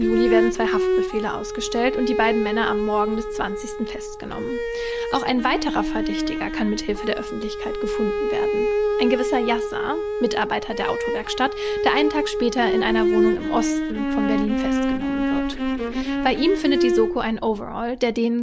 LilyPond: \new Staff \with { instrumentName = "viola" } { \time 4/4 \tempo 4 = 112 f'4 fis'4 gis'2~ | gis'1 | ais'2 dis'2~ | dis'4 gis'2.~ |
gis'1 | ais'4 gis'2~ gis'8 fis'8 | f'4 dis'4 cis'4 c'4 | cis'4 c'8 ais16 c'16 cis'8 dis'8 f'4 | }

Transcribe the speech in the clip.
Juli werden zwei Haftbefehle ausgestellt und die beiden Männer am Morgen des 20. festgenommen. Auch ein weiterer Verdächtiger kann mit Hilfe der Öffentlichkeit gefunden werden. Ein gewisser Yasser, Mitarbeiter der Autowerkstatt, der einen Tag später in einer Wohnung im Osten von Berlin festgenommen wird. Bei ihm findet die Soko ein Overall, der denen